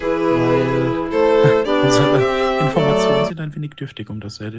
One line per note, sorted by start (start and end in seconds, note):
0.00 1.09 E3
0.00 1.65 E4
0.00 1.09 G#4
0.00 1.09 B4
1.10 1.65 A3
1.10 1.64 A4
1.10 1.64 C5
1.64 2.19 B3
1.64 2.20 D4
1.64 2.72 G4
1.64 2.19 D5
2.19 2.74 C4
2.19 2.76 C4
2.19 2.74 E5
2.72 3.30 F#3
2.72 3.30 A3
2.72 3.27 A4
2.72 3.30 D5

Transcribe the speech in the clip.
weil unsere Informationen sind ein wenig dürftig, um das